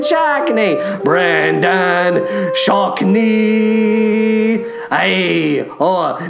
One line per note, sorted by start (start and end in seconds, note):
0.00 0.98 D5
0.98 1.96 G4
1.96 2.95 C5
2.97 4.94 A#4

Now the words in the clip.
Shockney. Brandon Shockney. Hey, oh,